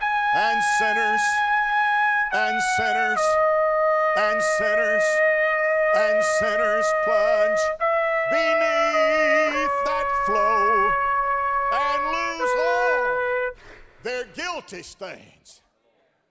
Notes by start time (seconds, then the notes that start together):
0.00 G#5
2.31 F#5
3.15 D#5
7.79 E5
8.92 D#5
9.52 C#5
12.39 B4